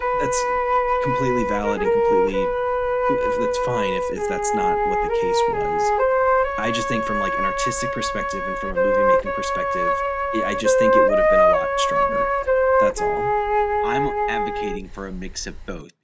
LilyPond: \new Staff \with { instrumentName = "flute" } { \time 4/4 \tempo 4 = 130 b'2.~ b'8 ais'16 gis'16 | ais'4 b'2.~ | b'4 gis'2 ais'4 | gis'4 c''4 cis''2~ |
cis''2. c''4 | cis''2. c''4 | dis''4 cis''2 c''4 | gis'1 | }